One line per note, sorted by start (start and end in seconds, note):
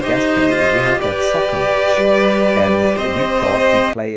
0.00 0.50 D#4
0.00 3.93 G4
0.00 0.98 C5
0.00 1.00 D#5
0.50 1.00 F4
1.00 1.97 G4
1.00 2.95 B4
1.00 2.97 D5
1.97 2.95 G3
2.95 3.93 C4
2.95 3.93 C5
2.95 3.93 D#5